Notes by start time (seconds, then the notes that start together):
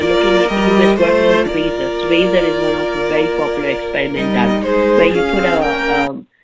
0.00 A#3 F4 A#4 D5
0.48 G3 G4 D#5
0.96 A3 F4 C5
1.45 A#3 A#4 D5
4.16 G3 D#4 D#5
4.62 G#3 G#4 C5
5.12 C#4 F5
5.36 C4
5.61 A#3 A#4 G5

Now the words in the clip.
looking he was working with razors. Razor is one of the very popular experiment done where you put a um,